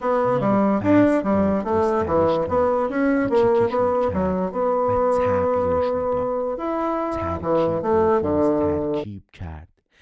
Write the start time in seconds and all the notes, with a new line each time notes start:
0.00 B3
0.40 G3
0.82 D4
1.23 G3
1.64 A3
2.06 E3
2.48 B3
2.89 C#4
3.29 A#3
3.69 B3
4.13 F#3
4.52 B3
6.57 E4
7.42 E3
7.82 A3
8.21 D3